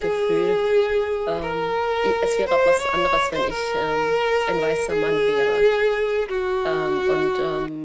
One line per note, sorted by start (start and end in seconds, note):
0.00 1.40 G#4
1.42 2.46 A#4
2.46 2.79 C5
2.79 3.31 C#5
3.33 3.49 C5
3.49 4.88 A#4
4.88 6.28 G#4
6.28 7.68 F#4